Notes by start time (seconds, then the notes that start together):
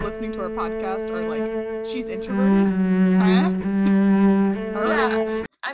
0.00 A3
2.29 G3
2.69 F#3
3.63 G3
4.54 A3